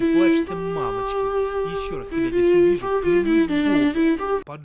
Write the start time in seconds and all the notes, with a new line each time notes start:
0.00 E4
0.47 G4
2.11 E4
2.32 F4
2.81 G4
3.03 F4
3.25 E4
3.48 D4
3.94 E4
4.18 G4